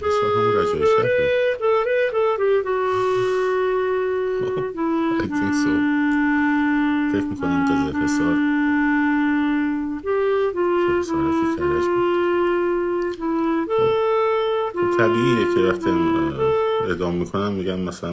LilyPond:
\new Staff \with { instrumentName = "clarinet" } { \time 4/4 \tempo 4 = 114 gis'4. a'8 b'4 a'8 b'8 | a'8 g'8 fis'2.~ | fis'4 e'4 d'2~ | d'2 cis'4 d'4~ |
d'2. g'4 | f'4 e'4 f'2~ | f'4 e'4 a'2 | f'2 e'4 a'4 | }